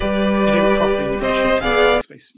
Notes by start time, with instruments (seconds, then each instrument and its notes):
0.00 cello G3, viola G4, violin B4 D5
1.19 cello C4, violin C5 D#5
1.60 cello B3, viola G#4, violin D5 F5